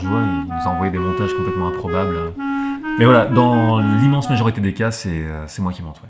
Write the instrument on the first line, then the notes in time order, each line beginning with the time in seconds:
clarinet
0.00 C#4
0.45 B3
0.93 F#4
1.83 G#4
2.35 C#4
2.79 D#4
3.27 E4
3.48 D#4
3.73 C#4
4.20 B3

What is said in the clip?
joie. Et il nous a envoyé des montages complètement improbables. Mais voilà, dans l'immense majorité des cas, c'est euh, moi qui monte.